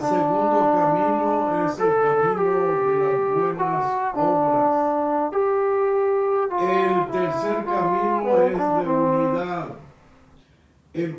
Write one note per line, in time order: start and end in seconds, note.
0.00 1.76 D4
1.79 2.36 A4
2.36 3.54 G4
3.58 4.14 F#4
4.14 5.32 D4
5.32 6.49 G4
6.49 7.08 F4
7.08 7.66 E4
7.66 8.23 F4
8.23 8.52 B3
8.57 8.84 D4
8.84 9.43 C4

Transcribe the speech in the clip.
segundo camino es el camino de las buenas obras. El tercer camino es de unidad. El